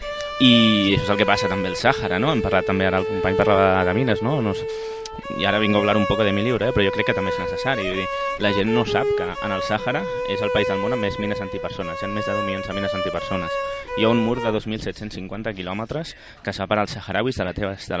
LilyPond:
\new Staff \with { instrumentName = "violin" } { \time 4/4 \tempo 4 = 132 d''2 b'2 | a'1~ | a'2.~ a'8 cis''8~ | cis''2~ cis''8 b'4.~ |
b'4 cis''16 dis''16 cis''4 b'8 a'8 gis'8~ | gis'8 cis''4 b'2~ b'8~ | b'2 cis''2 | d''4 cis''4. b'4 ais'8 | }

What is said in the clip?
I això és el que passa també al Sàhara, no? Hem parlat també, ara el company parlava de mines, no? no i ara vinc a hablar un poc de mi llibre, eh? però jo crec que també és necessari. Vull dir, la gent no sap que en el Sàhara és el país del món amb més mines antipersones. Hi ha més de 10 milions de mines antipersones. Hi ha un mur de 2.750 quilòmetres que separa els saharauis de la, teva, de